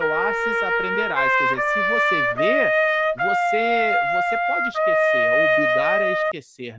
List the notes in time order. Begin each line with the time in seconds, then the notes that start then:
0.00 A#4
1.15 C5
1.56 D5
2.36 D#5
3.18 F5
4.74 D#5